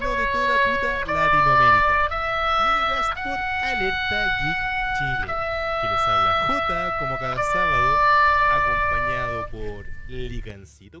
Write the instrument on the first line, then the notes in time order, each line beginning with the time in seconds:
oboe
0.00 C#5
1.07 D5
2.10 E5
3.15 F#5
5.27 E5
7.36 D5